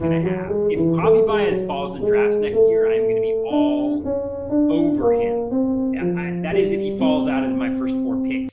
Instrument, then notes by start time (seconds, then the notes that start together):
tuba
0.00 E3
0.23 F#3
0.48 G#3
0.76 E3
1.03 A3
1.27 G#3
1.48 F#3
2.01 G#3
2.52 A3
3.50 D4
4.04 C#4
4.49 D4
5.01 A#3
5.50 C4
6.00 F3
6.51 G3
6.99 C4